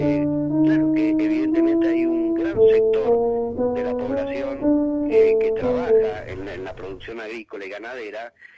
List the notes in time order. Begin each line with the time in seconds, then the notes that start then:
0.00 D4
0.49 D#4
1.52 E4
2.55 A3
3.04 A#3
3.57 B3
4.07 C#4
4.61 D4
5.10 A3
5.61 B3
5.86 A3